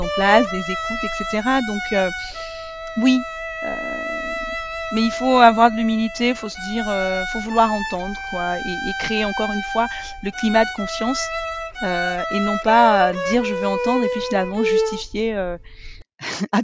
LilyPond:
\new Staff \with { instrumentName = "violin" } { \time 4/4 \tempo 4 = 128 d''4 e''2 fis''4~ | fis''4 e''2.~ | e''1~ | e''2 fis''2 |
a''4 g''2.~ | g''2 fis''4 e''4~ | e''4 fis''4 e''4 d''4 | cis''8 b'2~ b'8 a'4 | }